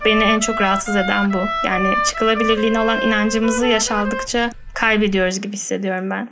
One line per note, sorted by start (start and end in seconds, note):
0.00 0.40 D5
0.40 0.83 E5
0.85 1.28 F5
1.29 1.69 E5
1.69 2.12 D5
2.13 2.34 E5
2.34 2.56 D5
2.56 3.41 C5
3.42 3.61 B4
3.61 3.82 A4
3.86 4.04 B4
4.04 4.25 C5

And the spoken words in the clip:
Beni en çok rahatsız eden bu. Yani çıkılabilirliğine olan inancımızı yaşaldıkça kaybediyoruz gibi hissediyorum ben.